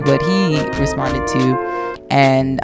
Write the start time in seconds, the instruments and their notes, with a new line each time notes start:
0.00 tuba A#3, trombone F4, horn A#4, trumpet D5
0.50 tuba C4, trombone D#4, trumpet D#5
0.74 horn A4
0.99 tuba D4, trombone F4, horn A#4, trumpet D5
1.23 tuba D#4
1.49 tuba F4, horn A4, trumpet C5
1.72 horn A#4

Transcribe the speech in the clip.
what he responded to. And